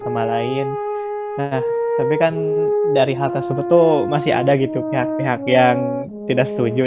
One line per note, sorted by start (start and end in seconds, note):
0.00 1.51 G#4
1.51 2.27 A#4
2.30 3.04 G#4
3.04 4.56 F4
4.58 5.31 D#4
5.31 6.07 C#4
6.07 6.83 G#3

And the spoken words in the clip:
sama lain. Nah tapi kan dari hal tersebut tuh masih ada gitu pihak-pihak yang tidak setuju